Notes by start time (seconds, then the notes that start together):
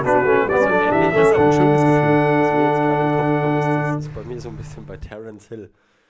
0.00 B3 D4 F#4 B4
0.24 A3 C#4
0.46 G3 B3 B4 D5
0.60 C#4
0.68 F#3 D4 A4
0.90 E3 G4 E5
1.12 A3 C#4 A4
1.33 D3 D4 F#5